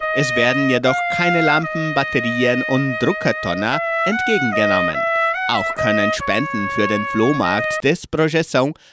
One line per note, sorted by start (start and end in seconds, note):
0.00 0.81 D#5
0.83 1.63 F5
1.63 3.68 D#5
3.70 4.11 E5
4.11 4.52 F#5
4.52 4.93 D#5
4.93 5.33 E5
5.33 5.54 F#5
5.54 5.74 E5
5.76 6.17 D#5
6.19 7.42 C#5
7.42 7.80 D#5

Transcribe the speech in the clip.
Es werden jedoch keine Lampen, Batterien und Druckertonner entgegengenommen. Auch können Spenden für den Flohmarkt des Projeção